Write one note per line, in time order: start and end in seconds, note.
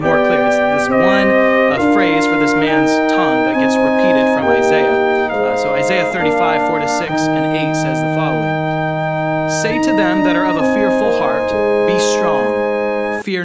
0.00 0.87 B3
0.00 1.75 G4
0.00 0.88 D5
0.00 0.91 G5
0.87 1.75 C4
0.87 1.74 C5
0.87 1.77 D#5
1.74 2.66 D4
1.74 2.61 F4
1.74 3.51 A#4
1.74 2.65 F5
2.61 6.14 D#4
2.61 3.53 D#4
2.61 3.52 G5
3.52 4.41 C4
3.52 4.40 C5
3.52 4.41 G#5
4.40 5.30 A#3
4.40 5.28 G4
4.40 5.29 G5
5.29 6.19 G#3
5.29 6.16 C5
5.29 7.06 F5
6.16 7.05 A#3
6.16 7.06 D4
6.16 10.57 A#4
7.05 9.70 D#3
7.05 13.22 D#4
7.05 9.70 G5
9.70 10.15 D#4
9.70 10.58 A#5
10.15 10.58 D4
10.57 11.02 C4
10.57 13.22 C5
10.57 13.22 G#5
11.02 11.46 A#3
11.51 13.22 G#3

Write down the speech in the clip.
more clear. It's this one uh, phrase for this man's tongue that gets repeated from Isaiah. Uh, so Isaiah 35, 4 to 6 and 8 says the following Say to them that are of a fearful heart, Be strong, fear